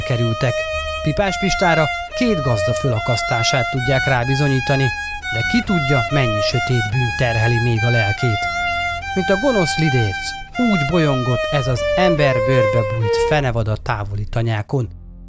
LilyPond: \new Staff \with { instrumentName = "violin" } { \time 4/4 \tempo 4 = 143 dis''2. f''4~ | f''4 dis''2 f''4~ | f''4 fis''4 gis''2~ | gis''8 fis''4 f''4 dis''4 f''8 |
fis''8 gis''2 g''4 f''8~ | f''4. g''2~ g''8~ | g''4 f''4 dis''2 | d''4 c''2 ais'4 | }